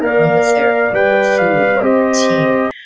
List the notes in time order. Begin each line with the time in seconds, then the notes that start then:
0.00 A#3 A#4 D5 F5
0.91 G3 B4 G5
1.38 F5
1.81 C4 G4 C5 D#5